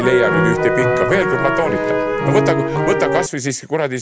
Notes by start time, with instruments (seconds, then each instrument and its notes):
0.00 double bass F#3, horn F#4, trumpet A#4, flute C#5
0.30 double bass E3
0.52 double bass D#3, trumpet B4, flute D#5
0.81 double bass B2
1.10 double bass F#3, trumpet A#4, flute C#5
1.35 horn E4
1.61 double bass G#3, horn D#4, trumpet G#4, flute B4
2.17 double bass C#3, horn E4, flute A#4
2.73 double bass D#3, horn D#4, trumpet G4
2.96 horn C#4